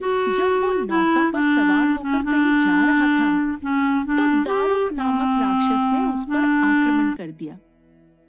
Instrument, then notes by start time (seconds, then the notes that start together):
clarinet
0.00 F#4
0.88 E4
1.32 D4
2.00 C#4
2.23 D4
3.61 C#4
4.05 D4
4.46 G4
4.96 C4
6.26 D4